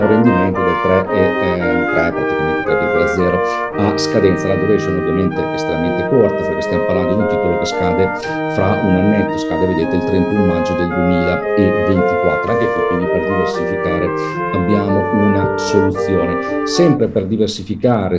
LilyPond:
<<
  \new Staff \with { instrumentName = "trumpet" } { \time 4/4 \tempo 4 = 113 ais'8 c''8 d''4 dis''4 f''4 | g''4 f''4 d''4 dis''4~ | dis''2 g''4. dis''8~ | dis''4. f''2 g''8~ |
g''4. ais''4 gis''4.~ | gis''8 f''4 dis''4 f''4 d''8~ | d''8 dis''4 d''4 c''4. | d''4 ais'4 d''2 | }
  \new Staff \with { instrumentName = "horn" } { \time 4/4 f'4 ais'4 gis'8 g'8 f'4 | ais'4 c''4 ais'2~ | ais'4 g'4 ais'2~ | ais'8 c''2 ais'4.~ |
ais'2~ ais'8 gis'4 c''8~ | c''8 cis''4 c''2 ais'8~ | ais'2. a'4~ | a'2 ais'4 a'4 | }
  \new Staff \with { instrumentName = "trombone" } { \time 4/4 d'8 dis'8 f'4 dis'4 ais'8 gis'8 | g'4 gis'8 g'8 f'4 g'4~ | g'2 dis'2~ | dis'2~ dis'8 d'4 dis'8~ |
dis'2.~ dis'8 gis'8~ | gis'2~ gis'8 f'4.~ | f'8 dis'8 f'8 g'4. f'4 | d'2 g'4. fis'8 | }
  \new Staff \with { instrumentName = "tuba" } { \time 4/4 ais2 c'4 d'4 | dis'4 gis4 ais4 dis4~ | dis2. f8 g8~ | g8 gis8 g8 gis4 ais4 dis8~ |
dis4. dis'4 c'4 gis8~ | gis8 cis'4 gis4 a4 ais8 | a8 g4 f8 dis4 f4 | fis4 g8 a8 ais8 c'8 d'4 | }
>>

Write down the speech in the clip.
un rendimento del 3, e, 3 praticamente 3,0 a scadenza, la duration ovviamente è estremamente corta perché stiamo parlando di un titolo che scade fra un annetto, scade vedete il 31 maggio maggio del 2024. Anche qui quindi per diversificare abbiamo una soluzione. Sempre per diversificare,